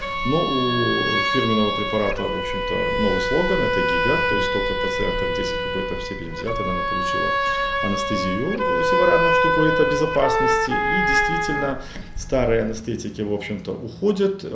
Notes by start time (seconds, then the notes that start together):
0.00 C#5
2.16 B4
6.46 C#5
8.58 B4
10.20 A4
10.69 G#4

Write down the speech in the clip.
но у фирменного препарата, в общем-то, новый слоган– это ГИГА, то есть столько пациентов, 10 какой-то степени, 9, наверное, получила анестезию севораном, что говорит о безопасности. И действительно, старые анестетики, в общем-то, уходят.